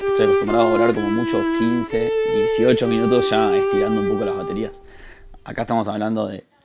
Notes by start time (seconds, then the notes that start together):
0.00 G4
0.47 F4
0.95 E4
1.90 A4
2.82 G4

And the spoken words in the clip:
estoy acostumbrado a volar como mucho 15, 18 minutos ya estirando un poco las baterías. Acá estamos hablando de